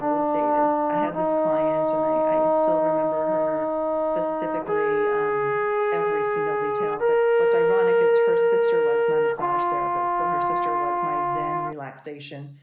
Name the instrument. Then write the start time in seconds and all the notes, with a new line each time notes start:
trombone
0.00 D4
1.13 D#4
4.67 G#4
6.99 A#4
9.40 F4